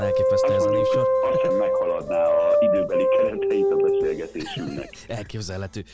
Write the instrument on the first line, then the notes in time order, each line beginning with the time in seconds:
horn
0.00 C5
2.06 D5
2.90 C5
3.33 G4